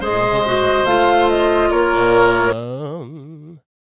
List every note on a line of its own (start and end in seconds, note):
0.00 0.84 G#3
0.00 0.43 G#4
0.00 1.69 C5
0.00 0.85 D#5
0.45 0.86 F#4
0.84 1.69 A3
0.84 2.52 F4
0.84 1.27 F5
1.28 1.70 D#5
1.70 2.52 A#3
1.70 2.52 A#4
1.70 2.52 C#5